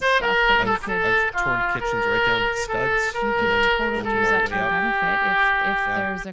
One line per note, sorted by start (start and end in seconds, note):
0.01 0.21 C5
0.21 0.66 A#4
0.66 0.77 A4
0.82 0.87 G4
0.82 1.32 A4
1.33 1.78 F4
1.80 2.68 A#4
2.68 3.12 A4
3.13 4.03 A#4
4.04 4.49 A4
4.50 6.26 G4